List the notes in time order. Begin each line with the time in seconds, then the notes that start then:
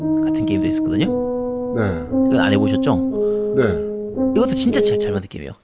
0.00 D#4
1.04 B3
2.11 C4
3.10 G#3
4.16 C4
4.71 G#3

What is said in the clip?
같은 게임도 있었거든요. 네. 이건 안 해보셨죠? 네. 이것도 진짜 잘, 잘 만든 게임이에요.